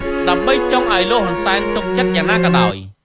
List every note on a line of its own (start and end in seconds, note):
0.00 0.43 C#4
0.00 1.83 F4
0.00 0.93 G#4
0.00 2.71 C#5
0.43 0.88 B3
0.90 1.35 A#3
0.90 2.27 A#4
1.35 1.81 G#3
1.81 2.24 F#3
1.81 2.71 F#4
2.24 2.70 F3
2.24 2.71 C5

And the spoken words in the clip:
ដើម្បីចង់ឲ្យលោកហ៊ុនសែនទុកចិត្តយ៉ាងណាក៏ដោយ